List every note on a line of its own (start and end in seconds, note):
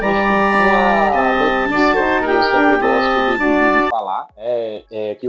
0.00 1.12 G3
0.00 1.70 G4
0.00 1.11 D5
0.00 1.13 A#5
1.11 1.68 C4
1.11 1.67 D#5
1.11 2.26 A5
1.68 1.96 D4
1.68 2.23 F#4
1.68 1.95 D5
1.95 2.54 D#4
1.95 2.21 C5
2.21 3.36 G4
2.21 2.77 A#4
2.21 2.81 G5
2.54 2.80 D4
2.80 3.36 C4
2.80 3.37 D#5
2.80 3.91 A5
3.37 3.91 D4
3.37 3.91 F#4
3.37 3.91 D5